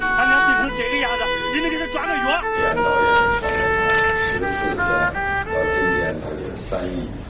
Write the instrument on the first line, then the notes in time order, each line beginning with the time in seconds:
oboe
0.00 F#4
0.67 B4
2.04 G4
2.41 A4
2.75 A#4
3.41 A4
4.41 G4
4.76 F4
5.13 G4
5.45 A4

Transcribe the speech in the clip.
俺娘病成这个样子，你能给他抓个药？李安导演的《少年派》十四天，到今天他就是三亿，